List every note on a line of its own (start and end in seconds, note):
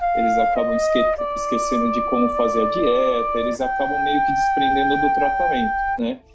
0.00 0.55 F5
0.55 1.15 D#5
1.17 3.57 D5
3.59 5.99 G5